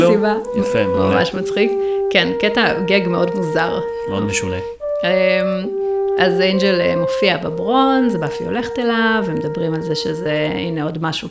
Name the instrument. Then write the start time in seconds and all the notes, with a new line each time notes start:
horn
0.00 A4
0.43 B4
1.31 G4
2.17 A#4
4.80 D5
5.62 G4
6.49 C5
7.41 A#4